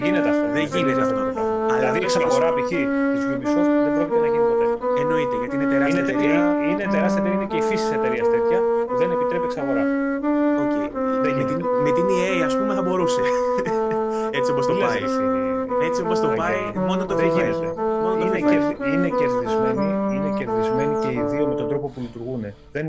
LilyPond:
\new Staff \with { instrumentName = "bassoon" } { \time 4/4 \tempo 4 = 88 d'4 c'4 a4 b4 | cis'4 d'4 ais4 b4 | cis'4 d'4 g4 a4 | ais4 b4 cis'4 d'4 |
c'4 b4 c'4 b4 | a4 b4 c'4 b8 a8 | gis8 fis8 e4 a4 d'8 cis'8 | b8 a8 g4 a4 d4 | }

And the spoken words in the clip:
γίνεται αυτό. Δεν γίνεται αυτό. Πράγμα. Αλλά δηλαδή η εξαγορά π.χ. της Ubisoft δεν πρόκειται να γίνει ποτέ. Εννοείται, γιατί είναι τεράστια είναι, εταιρεία. Είναι τεράστια εταιρεία, είναι και η φύση της εταιρείας τέτοια που δεν επιτρέπει εξαγορά. Okay. Με, την, με την EA, ας πούμε, θα μπορούσε. Έτσι όπως το πάει. Έτσι όπως το πάει, μόνο το FIFA έχει. Μόνο το είναι, FIFA κερδι, είναι, κερδισμένοι, είναι κερδισμένοι και οι δύο με τον τρόπο που λειτουργούν. Δεν